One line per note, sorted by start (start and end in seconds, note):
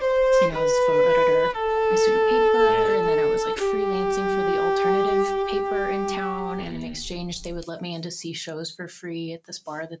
0.00 0.51 C5
0.54 1.53 B4
1.53 3.57 A4
3.58 6.63 G4